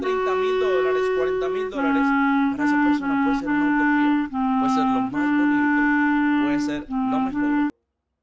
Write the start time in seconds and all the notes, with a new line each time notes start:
0.00 F#4
1.73 C#4
2.56 D4
2.98 C#4
3.42 D4
4.29 C4
5.11 D4
6.88 C4
7.31 D4